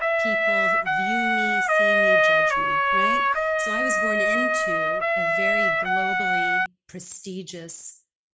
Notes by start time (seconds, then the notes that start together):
0.00 E5
0.85 F#5
1.68 D#5
2.50 C#5
3.34 D#5
5.00 E5
5.84 F#5